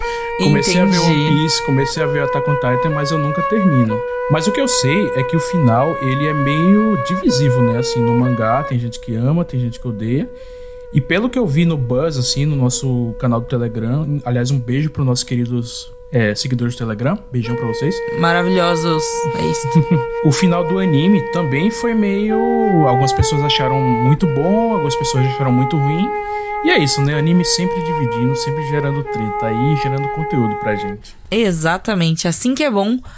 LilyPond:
\new Staff \with { instrumentName = "flute" } { \time 4/4 \tempo 4 = 62 ais'2 b'4 cis''4 | b'2 cis''4. b'8 | ais'8 cis''8 b'2.~ | b'1~ |
b'2 ais'2~ | ais'2. g'4 | a'4 ais'4 gis'2 | ais'2 gis'2 | }